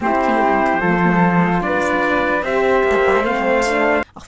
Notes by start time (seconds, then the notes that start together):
0.00 C4 E4 G4 C5
0.80 F3 F4 A4
1.61 D4 B4 D5
2.42 C4 G4 C5 E5
2.83 A#3
3.23 A3 C4 F5
3.65 D4